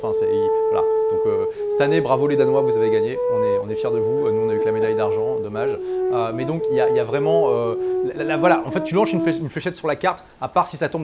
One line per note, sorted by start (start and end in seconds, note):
0.00 1.55 A4
1.55 2.07 G#4
2.08 3.12 A4
3.12 3.65 B4
3.66 5.50 A4
5.51 5.75 G#4
5.75 6.28 F#4
6.28 6.55 E4
6.57 7.07 A4
7.07 7.60 G#4
7.61 8.13 F#4
8.14 8.66 E4
8.67 8.93 D#4
8.93 9.46 E4